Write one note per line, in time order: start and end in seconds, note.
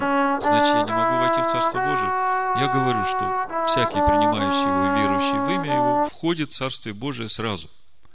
0.00 0.41 C#4
0.43 0.87 D4
0.87 1.74 E4
1.74 3.48 F#4
3.48 3.92 E4
3.93 4.36 D4
4.36 5.66 C#4
5.66 6.09 D4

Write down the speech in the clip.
значит, я не могу войти в Царство Божие. Я говорю, что всякий, принимающий его и верующий в имя его, входит в Царствие Божие сразу.